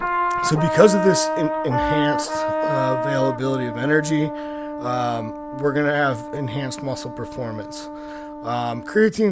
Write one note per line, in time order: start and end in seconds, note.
0.00 0.54 F4
0.57 1.70 D#4
1.70 2.26 D4
2.26 3.39 D#4
3.39 9.05 D4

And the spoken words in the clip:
so because of this in- enhanced uh, availability of energy, um, we're going to have enhanced muscle performance. Um, creatine